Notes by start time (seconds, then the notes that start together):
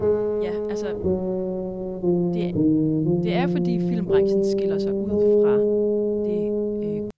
0.00 G#3
1.03 F#3
2.02 F3
2.54 D#3
3.04 F3
4.07 G3
5.08 G#3